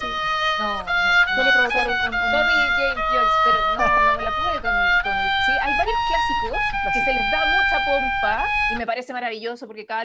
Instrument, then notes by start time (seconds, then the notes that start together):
oboe
0.00 D#5
0.86 F5
1.26 F#5
1.69 G#5
1.88 F#5
2.11 F5
2.95 D#5
3.78 D5
4.18 D#5
4.63 F5
5.03 G5
5.65 G#5
5.86 A#5
6.53 G#5
6.72 G5
8.37 G#5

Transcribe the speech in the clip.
Sí. No, no, no. Suele provocar sorry, un, James Joyce, pero no, no me la pude con, con Sí, hay varios clásicos que se les da mucha pompa y me parece maravilloso porque cada